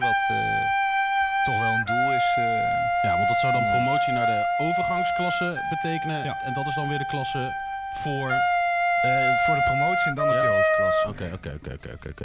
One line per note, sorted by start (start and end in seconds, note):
0.00 1.85 G5
1.86 5.54 F5
5.54 8.29 G5
8.29 10.14 F5
10.17 11.10 D#5